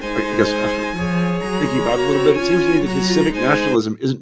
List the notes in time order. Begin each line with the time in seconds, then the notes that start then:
0.00 G#3 D#4 C5 G#5
0.92 F3 G#4 C#5
1.39 F#3 A#5
1.66 G#3
1.90 A#3 F#4
2.13 C4
2.34 C#4 F4 G#5
2.81 F#3 F#4 A#5
3.07 F4
3.29 G#3 D#4 C5 G#5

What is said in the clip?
I, I, guess after thinking about it a little bit, it seems to me that his civic nationalism isn't